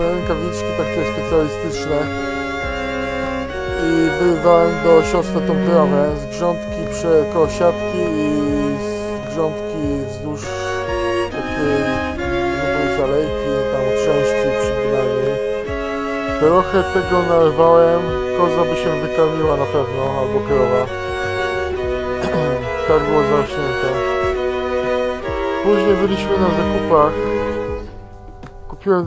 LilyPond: <<
  \new Staff \with { instrumentName = "violin" } { \time 4/4 \tempo 4 = 69 dis''2 f''2 | fis''4 f''4 dis''2~ | dis''1 | fis''8 ais''8 gis''4 f''4 dis''4~ |
dis''2 e''4 fis''4 | dis''2.~ dis''8 e''8 | fis''4 dis''4 e''4 fis''8 e''8 | dis''4 cis''4 dis''4 b'4 | }
  \new Staff \with { instrumentName = "violin" } { \time 4/4 c''2 cis''2~ | cis''2. c''4~ | c''1 | cis''4 dis''4 cis''4 c''4~ |
c''2 cis''2 | b'1 | cis''4 b'2 cis''4 | b'4 ais'8 gis'8 ais'4 gis'4 | }
  \new Staff \with { instrumentName = "viola" } { \time 4/4 gis'1 | fis'4 gis'4 ais'4 gis'4~ | gis'1 | fis'8 f'8 dis'4 f'8 fis'8 gis'4~ |
gis'2. fis'4~ | fis'2. gis'4 | fis'2 gis'4 fis'4~ | fis'4 g'8 gis'8 dis'2 | }
  \new Staff \with { instrumentName = "cello" } { \time 4/4 gis2 cis'4 c'4 | ais4 gis4 fis4 gis4~ | gis1 | ais4 c'4 cis'4 gis4~ |
gis2 cis'4 ais4 | b2 ais4 gis4 | ais4 b4 ais8 gis8 ais4 | b4 e'4 g4 gis4 | }
>>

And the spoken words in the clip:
rękawiczki takie specjalistyczne i wyrywałem do siostry tą trawę z grządki przy, koło siatki i z grządki wzdłuż takiej, można powiedzieć, alejki, tam trzęści przy bynajmniej. Trochę tego narwałem, koza by się wykarmiła na pewno, albo krowa. tak było zarośnięte. Później byliśmy na zakupach. Kupiłem